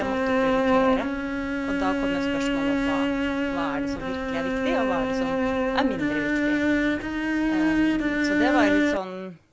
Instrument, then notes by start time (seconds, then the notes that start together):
cello
0.00 C4
1.00 C#4
4.00 C4
5.99 D4
7.01 D#4
8.00 D4